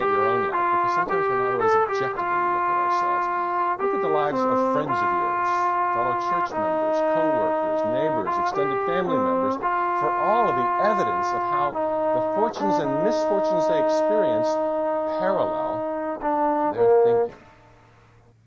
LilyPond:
\new Staff \with { instrumentName = "trombone" } { \time 4/4 \tempo 4 = 111 g'4 f'4 g'4 a'8 g'8 | f'2. g'4 | c'4 f'2. | dis'2.~ dis'16 f'8 g'16~ |
g'8. c'4 f'2~ f'16~ | f'4.~ f'16 dis'4. d'8 dis'16~ | dis'1~ | dis'2 d'4 ais4 | }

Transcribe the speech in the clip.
at your own life, because sometimes we're not always objective when we look at ourselves. Look at the lives of friends of yours, fellow church members, co-workers, neighbors, extended family members, for all of the evidence of how the fortunes and misfortunes they experience parallel their thinking.